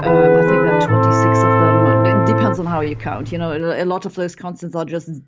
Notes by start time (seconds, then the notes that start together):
0.00 E3 B3 G#4 B4
0.44 C4
0.67 D4
0.86 A2 C4 E4 A4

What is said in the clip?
Um, I think there are 26 of them. It depends on how you count. You know, a lot of those constants are just